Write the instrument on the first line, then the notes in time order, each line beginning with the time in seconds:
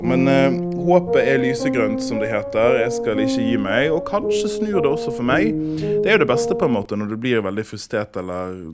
tuba
0.01 F3
1.06 A#3
1.59 C4
2.11 C#4
2.62 A#3
3.13 C4
3.65 C#4
4.22 G#3
4.72 A#3
5.28 D#3
5.81 G#3
6.29 A#3